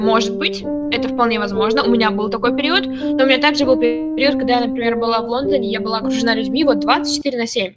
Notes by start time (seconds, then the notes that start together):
0.00 G3
0.63 D4
0.94 C4
1.21 A#3
1.53 A3
1.81 G3
2.42 C4
3.00 D4
3.62 D#4
4.24 C4
4.80 A#3
5.43 G3
6.01 C4
6.61 D4